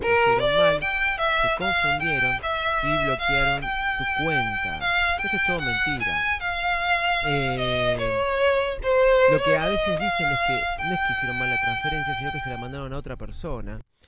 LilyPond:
\new Staff \with { instrumentName = "violin" } { \time 4/4 \tempo 4 = 150 ais'4 d''4 g''4 e''4 | f''4 g''4 e''2 | f''4 g''2. | f''4 g''4 fis''4 gis''4 |
f''2. dis''4 | cis''2 c''4. cis''8 | dis''4 f''2 g''4~ | g''1 | }